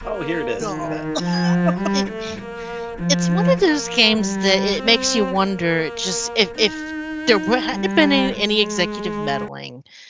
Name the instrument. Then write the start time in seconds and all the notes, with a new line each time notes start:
cello
0.01 A#3
0.60 D#3
1.19 F3
1.77 G3
2.08 A3
2.38 A#3
2.99 F3
3.58 A#3
4.17 G3
4.76 C4
5.36 A#3
6.55 D#4
7.72 G3
8.34 G#3